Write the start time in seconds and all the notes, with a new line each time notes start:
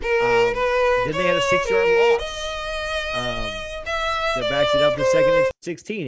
0.02 A#4
0.54 B4
1.12 C#5
1.65 A#4
2.18 D#5
3.86 E5
4.41 D5
4.97 C5